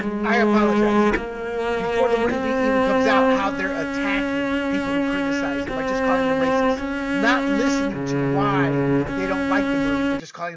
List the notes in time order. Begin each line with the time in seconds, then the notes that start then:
0.00 G#3
1.16 A#3
2.30 C4
3.40 C#4
5.68 C4
6.78 C#4
7.93 C#3
9.08 C#4